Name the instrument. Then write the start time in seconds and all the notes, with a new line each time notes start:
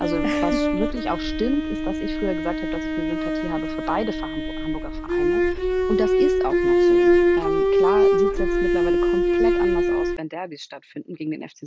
viola
0.00 D4
0.95 D#4
5.09 F4
5.57 F#4
6.50 F4
7.41 G4
8.36 F4